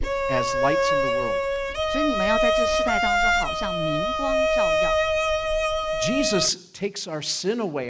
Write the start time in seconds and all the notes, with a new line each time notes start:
0.03 C#5
1.74 D#5
2.87 F5
3.44 D#5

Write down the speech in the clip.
as lights in the world. 所以你们要在这世代当中，好像明光照耀。Jesus takes our sin away.